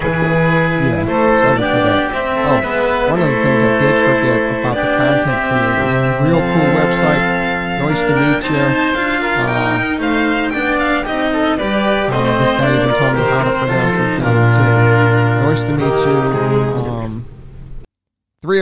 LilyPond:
<<
  \new Staff \with { instrumentName = "violin" } { \time 4/4 \tempo 4 = 114 b'2 c''4 d''4 | e''2 c''2~ | c''4 d''4 e''2 | f''2.~ f''8 g''8 |
a''4 f''4 g''4 f''4 | g''8 f''8 dis''4 d''4 dis''4 | d''4 c''2 ais'4~ | ais'2 g'4 gis'4 | }
  \new Staff \with { instrumentName = "oboe" } { \time 4/4 gis'2 a'4 g'4~ | g'8 a'8 b'4 a'2~ | a'4 g'2. | a'2. ais'4 |
c''4. ais'4. c''4 | d''4 g'8 a'8 b'4 c''4~ | c''8 ais'4. a'4 f'4~ | f'2 dis'2 | }
  \new Staff \with { instrumentName = "cello" } { \time 4/4 e'2. d'4 | c'4 b4 e'2~ | e'4 d'4 c'2~ | c'2. d'4 |
dis'4 f'4 dis'2 | d'4 dis'4 g'4 c'4 | d'8 f'8 g'8 c'8 f'8 dis'8 d'4~ | d'2 ais4 gis4 | }
  \new Staff \with { instrumentName = "double bass" } { \time 4/4 e2 a4 b4 | c'4 gis4 a2~ | a4 b4 c'4 c4 | f2. ais4 |
c'4 d'4 dis'4 a4 | b4 c'4 g4 a4 | ais4 dis4 f4 ais,4~ | ais,2 dis4 c4 | }
>>